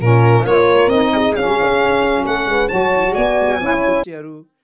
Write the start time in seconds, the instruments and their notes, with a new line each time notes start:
0.00 tuba A#2, saxophone C#4, horn F4, violin A#4
0.43 tuba A#3, saxophone F4, horn A#4, violin C#5
0.87 tuba C4, saxophone D#4, violin D#5
1.13 horn G#4
1.35 tuba C#4, saxophone C#4, violin F5
2.24 tuba A3, horn A4, violin F#5
2.46 tuba G#3, horn B4
2.68 tuba F#3, saxophone F#4, horn C#5, violin A5
3.13 tuba B3, horn D5, violin G#5
3.60 tuba C#4, saxophone E4, horn C#5